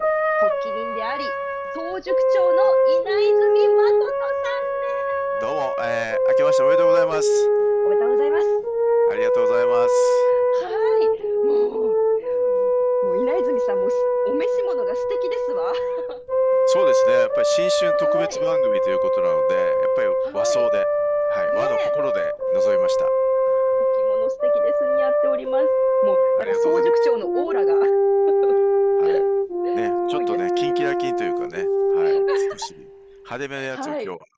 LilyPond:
\new Staff \with { instrumentName = "horn" } { \time 4/4 \tempo 4 = 59 dis''8 cis''4. c''4 gis'4 | cis''2 c''4 gis'4~ | gis'8 ais'8 b'4. a'8 gis'8 a'8 | b'1 |
c''4 d''4 c''2 | d''2 c''2 | d''4 c''4 ais'8. f'16 g'4~ | g'4 f'2 g'4 | }